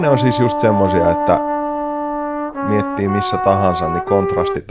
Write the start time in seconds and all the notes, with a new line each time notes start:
0.00 D4
2.53 C#4
3.04 F#4
4.06 G4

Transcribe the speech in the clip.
ne on siis just semmoisia, että miettii missä tahansa, niin kontrastit